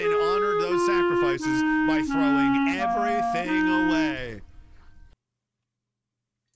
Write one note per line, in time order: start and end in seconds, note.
0.00 0.67 G#4
0.67 1.36 F4
1.39 2.06 D#4
2.06 2.75 C#4
2.77 3.45 A#3
3.45 4.13 D#4